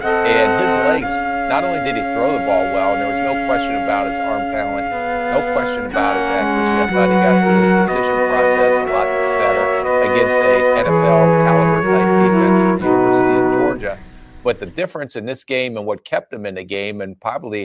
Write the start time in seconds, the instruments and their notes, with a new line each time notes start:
0.00 cello C4, saxophone A4 D#5, trumpet F#5
0.96 saxophone G#4 C#5, trumpet F5
1.03 cello C#4
4.91 cello B3
5.88 cello A#3, saxophone C#4, trumpet F#5
6.39 cello G#3
6.88 cello F#3, saxophone F#4 B4
7.40 saxophone A#4
7.87 cello B3, saxophone B4, trumpet D#5
8.86 cello A#3, saxophone C#5, trumpet E5
9.82 cello B3, saxophone B4, trumpet D#5
10.82 cello E3, saxophone G#4, trumpet C#5
11.81 cello F#3, saxophone F#4 A#4
12.29 saxophone E4
12.79 cello B2, saxophone D#4 F#4, trumpet B4